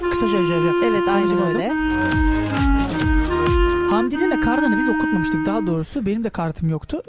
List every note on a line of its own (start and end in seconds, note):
0.00 1.64 F4
1.65 2.47 D#4
2.47 2.88 C#4
2.89 3.27 D#4
3.27 4.09 F4
4.11 5.75 D#4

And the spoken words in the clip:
Kısaca. Evet aynen öyle. Hamdi'nin de kartını biz okutmamıştık daha doğrusu. Benim de kartım yoktu.